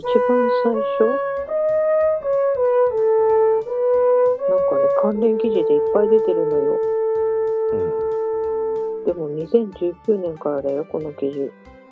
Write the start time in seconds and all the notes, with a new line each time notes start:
0.02 B4
0.73 C#5
1.48 D#5
2.21 C#5
2.55 B4
2.90 A4
3.66 B4
4.38 C#5
5.14 A4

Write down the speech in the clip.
一番最初？なんかね関連記事でいっぱい出てるのよ。うん。でも2019年からだよこの記事。